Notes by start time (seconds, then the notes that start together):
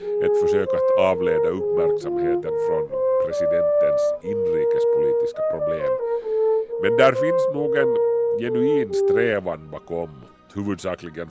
0.00 G#4
0.64 C5
1.10 A#4
1.56 G#4
2.01 F4
2.43 A#4
2.90 C5
3.29 D5
4.23 A#4
5.34 D#5
5.58 D5
5.79 C5
5.99 A#4
6.22 A4
6.69 A#4
7.12 C5
7.55 A#4
8.45 A4
8.88 G4